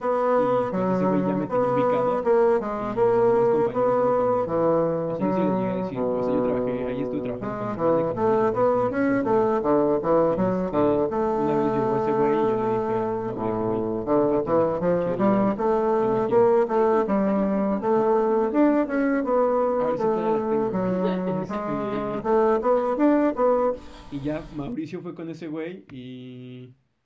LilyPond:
\new Staff \with { instrumentName = "bassoon" } { \time 4/4 \tempo 4 = 81 b4 fis4 b4 ais8 gis8 | ais4 b4 e4 fis4 | b,2 gis8 e8 a8 b8 | cis'8 a8 d8 e8 fis8 d8 a4~ |
a2 a,4 d8 e8 | f8 g8 a4 ais8 a8 g4 | a4 d'8 cis'8 b4 a4 | fis4 gis4 a8 b8 d'8 b8 | }